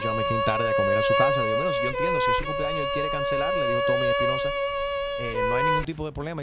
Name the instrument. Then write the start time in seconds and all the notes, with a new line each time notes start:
violin
0.00 C#5
1.93 B4
2.44 C#5
5.34 B4